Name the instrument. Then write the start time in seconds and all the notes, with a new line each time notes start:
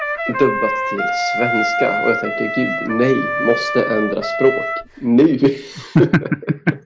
trumpet
0.00 D5
0.17 E5
0.33 C5
0.97 F5
2.23 E5
2.88 D5
4.21 E5